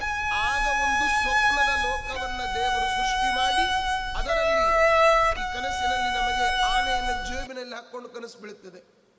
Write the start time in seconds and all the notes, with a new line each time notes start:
0.00 G#5
2.15 F#5
4.27 E5
5.36 F#5